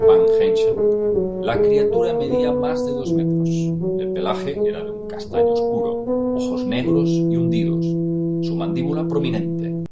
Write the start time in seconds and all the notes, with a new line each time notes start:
0.00 A3
0.76 G#3
1.14 F#3
1.53 G#3
1.90 A#3
2.30 B3
3.04 E3
3.80 F#3
4.55 G#3
5.34 A#3
6.06 B3
6.83 E3